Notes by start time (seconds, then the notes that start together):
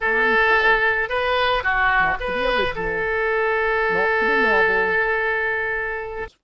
0.00 A4
1.09 B4
1.63 F#4
2.20 B4
2.75 A4